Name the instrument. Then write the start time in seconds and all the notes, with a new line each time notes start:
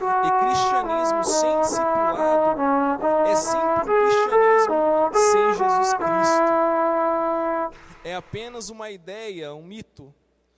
trombone
0.00 F#4
0.84 E4
1.28 D#4
1.72 E4
2.15 D#4
2.56 C#4
3.01 D#4
3.43 E4
3.86 G#4
4.31 A4
4.68 D#4
5.13 G#4
5.58 F#4
6.00 E4